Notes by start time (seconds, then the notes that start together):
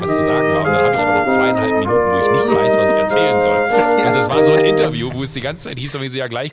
0.00 D#3 G4 A#4
0.07 D#5
0.64 G#3 G#4 C5 F5
0.93 A#3 D4 A#4
1.10 G#4
1.23 C4 D#4 G4
1.54 A4 D#5
1.84 A#3 F4 A#4 D5
2.19 G#3
2.46 G3 D#4 D#5
3.09 G#3 C5 F5
3.69 A#3 D4 A#4
4.01 G#4
4.29 D#3 A#3 G4 D#5